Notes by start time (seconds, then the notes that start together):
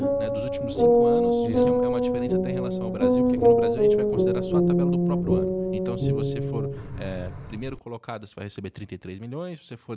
0.00 C#4
0.77 A#3
1.54 B3
2.28 F#3
3.00 B3
3.41 A#3
3.76 G#3
4.16 F#3
4.50 F3
5.28 F#3
6.00 C#3